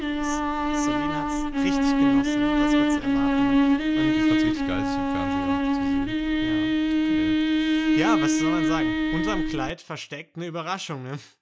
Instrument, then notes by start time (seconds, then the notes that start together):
viola
0.00 D4
1.52 C#4
2.24 D4
3.03 C#4
3.79 D#4
4.55 C#4
6.06 D#4